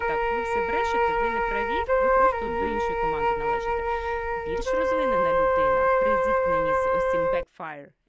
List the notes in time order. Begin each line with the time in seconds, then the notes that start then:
0.00 A#4
1.87 C5
2.32 A#4
4.65 C5